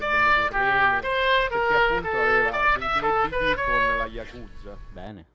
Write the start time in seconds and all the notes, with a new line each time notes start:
0.00 D5
0.51 G4
1.03 C5
1.50 A#4
2.03 A4
2.52 D5
2.80 E5
3.02 A4
3.31 B4
3.56 C#5